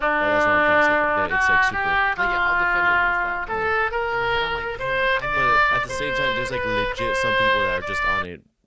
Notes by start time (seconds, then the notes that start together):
0.00 D4
1.29 F#4
1.72 G4
2.16 F4
3.48 A4
3.91 A#4
4.79 C5
5.21 D5
5.89 C5
6.51 B4
6.97 C5
7.81 D5